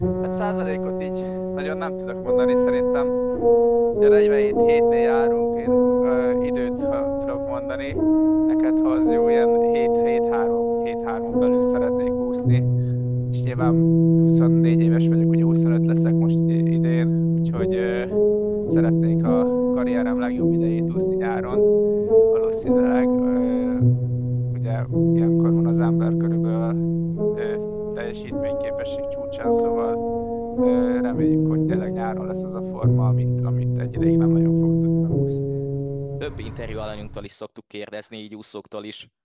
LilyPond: \new Staff \with { instrumentName = "tuba" } { \time 4/4 \tempo 4 = 53 fis2 b4 ais8 gis8 | ais4 b4 cis'4 dis'4 | ais2 b4 b,4 | e2.~ e8 fis8 |
gis8 e8 b4 e8 fis8 gis8 a8 | b4 b,4 e2 | gis4 cis'4 ais4 b8 dis8 | fis4 b,4 e4 cis4 | }